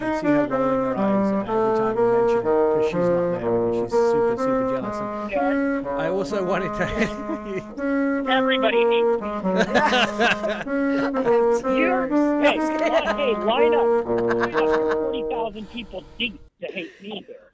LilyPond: \new Staff \with { instrumentName = "bassoon" } { \time 4/4 \tempo 4 = 124 dis'8 d'8 c'4 g4 a4 | ais4 dis4 f4 ais,4 | ais4 c'4 gis4 cis'4 | cis4 gis2. |
cis'4 c'4 ais4 gis8 fis8 | gis2 cis'4 c'16 ais8. | c'4 d'4 dis'4 gis4 | ais4 ais,4 dis2 | }